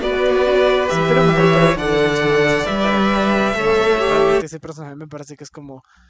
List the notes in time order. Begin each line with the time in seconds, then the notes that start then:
0.00 B3 F#4 B4 D5
0.87 E3 G4 E5
1.36 C#5
1.75 D3 A4 D5 F#5
2.65 G3 B4 E5
3.53 A3 A4 C#5
3.99 G4